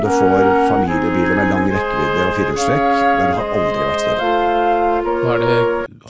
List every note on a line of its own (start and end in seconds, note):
0.00 0.87 A#3
0.00 0.83 C#4
0.00 0.86 A#4
0.00 0.87 F#5
0.86 1.70 C4
0.86 1.69 D#4
0.86 1.69 G#4
0.86 2.55 G#5
1.69 2.54 G#3
1.69 4.20 G#4
1.69 2.52 C5
2.54 3.34 C#4
2.54 3.35 C#5
2.54 3.38 F5
3.34 4.17 G#3
3.34 5.02 C5
3.34 4.18 D#5
4.18 5.03 A3
4.18 5.86 F4
4.18 5.01 F5
5.03 5.86 A#3
5.03 5.86 A#4
5.03 5.86 C#5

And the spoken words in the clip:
du får familiebiler med lang rekkevidde og firehjulstrekk, den har aldri vært større. Hva er det